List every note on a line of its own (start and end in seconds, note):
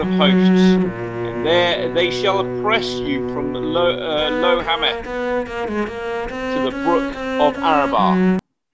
0.02 0.84 F#3
0.84 1.68 A#2
1.69 4.17 B2
4.17 4.59 B3
4.62 5.04 A#3
5.05 5.47 B3
5.47 5.68 A#3
5.68 5.87 G#3
5.87 6.29 A#3
6.29 6.71 C4
6.71 7.13 C#4
7.13 7.54 C4
7.54 7.96 C#4
7.98 8.39 F#3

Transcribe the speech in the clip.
of hosts and there they shall oppress you from Lo, uh, Lo Hameth to the brook of Arabah.